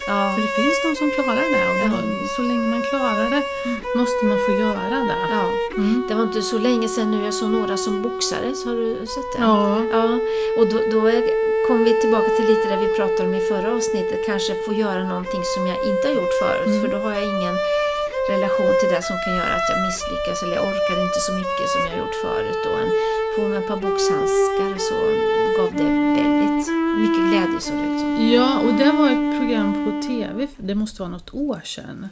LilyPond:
\new Staff \with { instrumentName = "violin" } { \time 4/4 \tempo 4 = 63 cis''4 c''4 cis''2 | b'4 ais'4 fis'2~ | fis'4. b'8 a'2~ | a'1 |
c''2 d''4 c''4 | e''4 d''4. cis''8 a'4~ | a'4 g'4 a'4 d'4 | e'4 d'2. | }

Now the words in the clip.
Ja. För det finns de som klarar det och då, ja, så länge man klarar det mm. måste man få göra det. Ja. Mm. Det var inte så länge sedan nu jag såg några som boxades, har du sett det? Ja. ja. Och då, då kom vi tillbaka till lite det vi pratade om i förra avsnittet, kanske få göra någonting som jag inte har gjort förut, mm. för då har jag ingen relation till det som kan göra att jag misslyckas eller jag orkar inte så mycket som jag gjort förut. Då. En, på med ett par boxhandskar så gav det väldigt mycket glädje såg det ut som. Ja, och det var ett program på TV, det måste vara något år sedan.